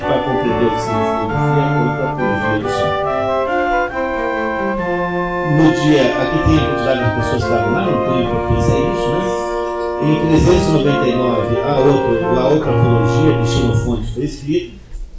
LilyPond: <<
  \new Staff \with { instrumentName = "clarinet" } { \time 4/4 \tempo 4 = 138 d''2 e''4 f''4~ | f''4 g''4 d''4 e''4 | f''4 g''2 a''4~ | a''2. g''4~ |
g''4 f''4 dis''4 d''4~ | d''1 | dis''4 f''8 dis''8 d''4 c''4~ | c''4 ais'2. | }
  \new Staff \with { instrumentName = "saxophone" } { \time 4/4 fis'8 g'8 a'2.~ | a'4 b'8 c''8 d''4. c''8~ | c''8 b'8 c''2.~ | c''2 d''2 |
dis''8 d''8 c''8 ais'8 c''4 ais'4~ | ais'1~ | ais'4 c''4. ais'4. | a'4 f'2. | }
  \new Staff \with { instrumentName = "saxophone" } { \time 4/4 d'2 cis'4 d'4~ | d'2 g'2 | f'4 e'2 f'4~ | f'1 |
dis'4 f'2.~ | f'1 | g'4 f'4. g'16 gis'16 g'4 | f'8 dis'8 cis'2. | }
  \new Staff \with { instrumentName = "double bass" } { \time 4/4 b4 fis4 a4 d4~ | d4 g8 a8 b4 c'4 | d'4 c'8 ais8 a8 g8 f4~ | f4 f'8 e'8 d'8 c'8 ais4 |
c'8 ais8 a8 g8 a8 f8 ais4~ | ais2. a4 | g4 a4 ais4 dis4 | f4 ais,2. | }
>>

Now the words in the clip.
para compreender o que seja filosofia quanto a apologia de Sócrates. No dia, aqui tem a quantidade das pessoas que estavam lá, não tão importante é isso, né? Em 399, a, outro, a outra apologia de Xenofonte foi escrita.